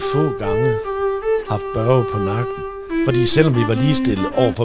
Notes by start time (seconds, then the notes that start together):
0.00 G4
0.43 A4
0.84 G4
1.22 A4
1.46 G4
2.89 E4
3.09 F4
3.31 E4
3.54 D4
3.71 C4
4.16 D4
4.33 C4